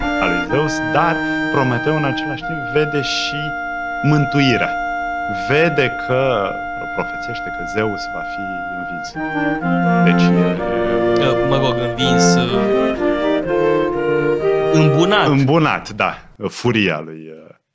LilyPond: <<
  \new Staff \with { instrumentName = "clarinet" } { \time 4/4 \tempo 4 = 125 f''4 g''2.~ | g''4 f''2.~ | f''1~ | f''1~ |
f''2. g''4 | f''4. dis''8 d''2~ | d''4 f''4 dis''4 d''4 | c''4 ais'4 dis''2 | }
  \new Staff \with { instrumentName = "viola" } { \time 4/4 ais'1~ | ais'1~ | ais'1~ | ais'1~ |
ais'1~ | ais'4 a'4 f'2~ | f'4 a'4 g'4 f'8 g'8 | a'4 ais'2. | }
  \new Staff \with { instrumentName = "saxophone" } { \time 4/4 d'4 dis'2.~ | dis'4 d'2.~ | d'1~ | d'1~ |
d'2. dis'8 d'8 | c'8 ais8 c'4 ais2~ | ais4 c'4 ais8 c'8 d'8 dis'8 | f'2 g'2 | }
  \new Staff \with { instrumentName = "cello" } { \time 4/4 ais4 dis2.~ | dis4 ais2.~ | ais1~ | ais1~ |
ais2. dis4 | f2 ais,2~ | ais,4 f4 g8 a8 ais4 | dis4 d4 dis2 | }
>>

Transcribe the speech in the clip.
a lui Zeus, dar Prometeu în același timp vede și mântuirea. Vede că, profețește că Zeus va fi învins. Deci e... Uh, mă rog, învins, uh, îmbunat. Îmbunat, da, furia lui uh,